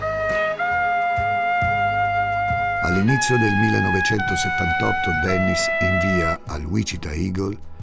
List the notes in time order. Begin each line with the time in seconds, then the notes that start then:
0.00 D#5
0.57 F5
3.06 G#5
4.17 F#5
5.27 E5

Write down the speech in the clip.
All'inizio del 1978 Dennis invia al Wichita Eagle